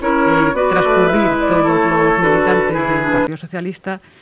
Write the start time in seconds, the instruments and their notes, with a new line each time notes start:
0.00 bassoon C#4, clarinet E4, oboe A#4, flute C#5
0.53 bassoon B3, clarinet F#4, oboe B4, flute D5
0.83 bassoon A3
1.07 bassoon G#3, clarinet E4, flute E5
1.40 flute D5
1.63 bassoon A3, oboe A4, flute C#5
2.20 bassoon D3, clarinet F#4, flute B4
2.72 bassoon E3, clarinet E4, oboe G#4
3.00 clarinet D4